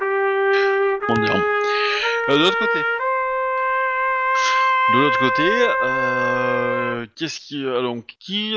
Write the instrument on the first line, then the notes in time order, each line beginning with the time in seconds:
trumpet
0.00 G4
1.01 G#4
2.01 A#4
2.99 C5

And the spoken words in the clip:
Comment dire Euh, De l'autre côté. De l'autre côté, euh, qu'est-ce qui donc qui